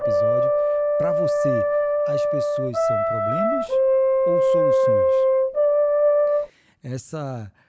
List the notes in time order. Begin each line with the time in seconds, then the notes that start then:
0.00 D5
2.74 E5
3.69 C5
5.54 D5